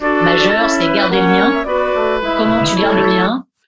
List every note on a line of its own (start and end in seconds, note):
0.00 0.54 D4
0.00 0.55 F#4
0.00 0.84 A4
0.00 0.55 D5
0.54 1.08 C#4
0.54 1.10 E4
0.54 1.08 E5
0.85 1.11 B4
1.08 1.63 A#3
1.08 1.65 C#4
1.08 1.66 C#5
1.08 1.49 F#5
1.53 1.64 E5
1.64 1.92 B3
1.64 2.20 F#4
1.64 2.77 B4
1.64 2.19 D5
1.94 2.21 A3
2.21 2.76 G#3
2.21 3.29 E4
2.21 2.75 E5
2.75 3.29 A3
2.75 3.29 A4
2.75 3.29 C#5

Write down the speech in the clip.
majeurs, c'est garder le lien. Comment tu gardes le lien?